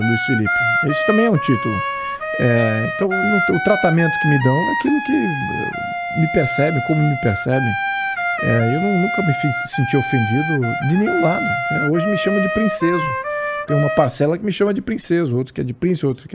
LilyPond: \new Staff \with { instrumentName = "trumpet" } { \time 4/4 \tempo 4 = 136 fis''4 f''4 dis''4 cis''4~ | cis''4 dis''2 f''4 | fis''4 gis''4 ais''4 gis''4~ | gis''4 f''2.~ |
f''4 g''4. f''8 dis''8 f''8~ | f''2 g''2 | f''8 g''16 gis''16 f''2 dis''4~ | dis''4 c''4 d''4 dis''4 | }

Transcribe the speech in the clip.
Luiz Felipe. Isso também é um título. É, então, no, o tratamento que me dão é aquilo que eh, me percebem, como me percebem. É, eu não, nunca me senti ofendido de nenhum lado. É, hoje me chamam de princeso. Tem uma parcela que me chama de princeso, outro que é de príncipe, outro que